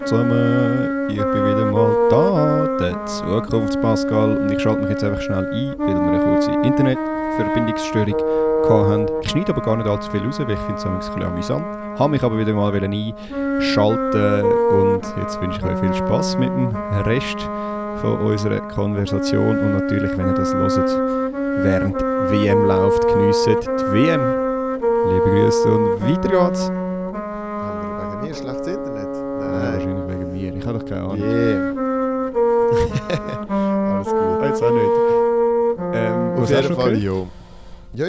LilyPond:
\new Staff \with { instrumentName = "bassoon" } { \time 4/4 \tempo 4 = 52 cis'4 c'8 ais8 c'8 gis8 cis'4~ | cis'4 d'4 dis'4 dis4 | gis2.~ gis8 cis'8 | c'8 ais8 gis8 fis4 gis4.~ |
gis8 cis'4 c'4 cis'8 c'8 ais8~ | ais8 c'4 ais4 fis4 gis8~ | gis8 cis2~ cis8 cis'8 c'8 | ais8 gis8 g8 a8 ais4 f4 | }